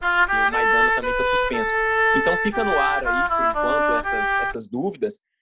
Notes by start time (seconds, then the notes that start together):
0.01 F4
0.27 G4
0.51 A4
1.02 B4
1.52 A4
2.52 G4
3.04 F4
3.28 E4
3.53 D4
4.03 G4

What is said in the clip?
porque o Maidana também está suspenso. Então fica no ar aí, por enquanto, essas, essas dúvidas.